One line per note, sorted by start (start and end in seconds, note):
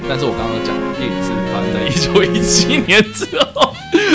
0.00 0.48 A#3
0.00 0.95 F4
0.00 2.86 C#5
0.48 0.96 G#3
0.48 0.94 C4
0.94 1.92 F#3
0.94 1.42 C#4
0.94 1.91 A#4
1.42 1.89 D#4
1.91 2.86 F3
1.91 2.86 F4
1.91 2.86 G#4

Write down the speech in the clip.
但是我刚刚讲了，电影是发生在一九一七年之后。